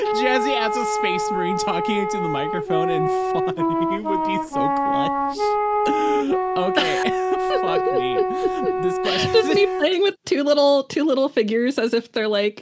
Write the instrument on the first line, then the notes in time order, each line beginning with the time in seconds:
saxophone
0.00 G#4
2.64 F#4
3.53 E4
4.01 D#4
4.48 C#4
5.35 G#4
6.24 F#4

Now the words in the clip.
jazzy as a space marine talking into the microphone and funny would be so clutch. Okay, fuck me. This question Just me playing with two little two little figures as if they're like